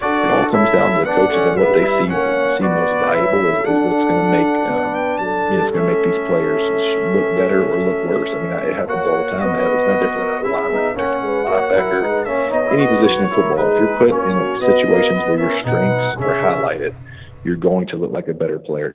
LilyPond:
<<
  \new Staff \with { instrumentName = "trumpet" } { \time 4/4 \tempo 4 = 115 d''4 e''4 fis''4 e''4 | fis''4 d''4 e''4 fis''4~ | fis''4. g''8 a''4 e''4~ | e''1~ |
e''4 fis''4 dis''2 | e''4 fis''2~ fis''8 e''8 | dis''4 cis''4 b'4 cis''4 | dis''4. e''8 fis''4 e''4 | }
  \new Staff \with { instrumentName = "horn" } { \time 4/4 a'2 d''4 b'4 | cis''4 b'4. a'4.~ | a'4 b'4 a'2~ | a'1~ |
a'4 cis''4 b'4. ais'8 | gis'4 cis''8 b'8 cis''8 ais'8 b'8 cis''8~ | cis''8 b'4 ais'8 gis'4 fis'4~ | fis'4 b'8 ais'8 b'4 gis'4 | }
  \new Staff \with { instrumentName = "trombone" } { \time 4/4 fis'4 e'4 d'8 cis'8 b8 e'8 | cis'4 fis'4 e'4 d'4~ | d'2. cis'4~ | cis'1~ |
cis'4 fis'2. | e'8 dis'8 cis'4 fis'8 e'8 dis'8 cis'8 | dis'16 e'16 fis'4 e'8 dis'4 cis'4 | b8 ais8 b8 cis'8 dis'4 cis'4 | }
  \new Staff \with { instrumentName = "tuba" } { \time 4/4 d'4 cis'4 b8 a8 gis16 g8. | ais4 b4 cis'4 d'4~ | d'4 b4 fis8 g8 a4~ | a1~ |
a4 ais4 b2 | cis'8 b8 ais8 gis8 ais8 fis8 gis8 ais8 | b4 fis4 gis4 ais4 | b2 b,4 cis4 | }
>>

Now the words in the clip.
it all comes down to the coaches and what they see see most valuable is, is what's going to make um, you know it's going to make these players look better or look worse. I mean, it happens all the time. It's no different than an O lineman, no different than linebacker, any position in football. If you're put in situations where your strengths are highlighted, you're going to look like a better player.